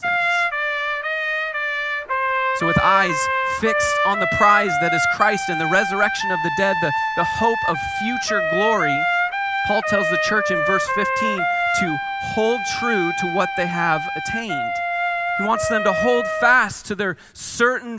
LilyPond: \new Staff \with { instrumentName = "trumpet" } { \time 4/4 \tempo 4 = 116 f''4 d''4 dis''4 d''4 | c''4 d''4 c''4 d''4 | e''4 f''4 g''2 | a''2. g''4 |
dis''4 f''4 g''4 dis''4 | d''4 c''4 f''4 g''4~ | g''1 | f''2 dis''2 | }